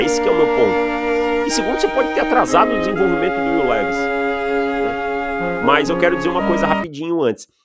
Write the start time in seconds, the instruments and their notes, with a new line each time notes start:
0.00 bassoon A#3, viola D4, violin A#4, trumpet F5
1.48 bassoon D#4, viola D#4, trumpet G5
2.45 bassoon C4, violin G#4, trumpet D#5
2.94 bassoon C#4, viola C#4, trumpet F5
3.92 bassoon C#3
5.38 bassoon F3
5.61 bassoon D#3
5.84 bassoon F3, trumpet C#5
6.35 bassoon G3, violin A#4, trumpet D#5